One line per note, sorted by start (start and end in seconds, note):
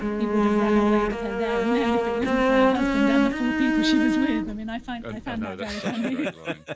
0.00 1.11 G#3
1.11 2.22 A#3
2.25 2.76 C4
2.76 3.31 C#4
3.31 4.42 D#4